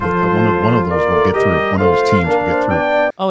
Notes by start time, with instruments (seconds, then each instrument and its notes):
0.00 tuba F3, trombone F4, horn A4, trumpet C5
0.89 tuba A#3, horn A#4, trumpet D5
1.10 tuba A3
1.33 tuba G3, trombone G4, trumpet D#5
1.77 tuba A3, trombone F4, horn C5, trumpet F5
2.23 tuba A#3, trombone D4, horn A#4
2.49 horn C5
2.68 tuba B3, horn D5, trumpet G5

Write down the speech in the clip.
the one of one of those will get through. One of those teams will get through." Oh,